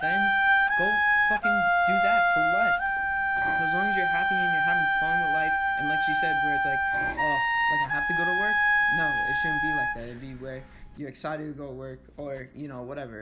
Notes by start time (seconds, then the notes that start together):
0.00 G5
0.68 G#5
1.42 F5
2.78 G5
7.16 A#5
7.88 G#5